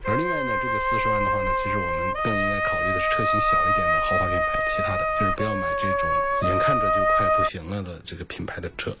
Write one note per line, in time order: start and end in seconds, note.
0.04 2.14 C5
2.14 5.36 D#5
5.37 6.41 C#5
6.41 7.49 D#5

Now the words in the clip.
而另外呢，这个四十万的话呢，其实我们更应该考虑的是车型小一点的豪华品牌，其他的就是不要买这种眼看着就快不行了的这个品牌的车。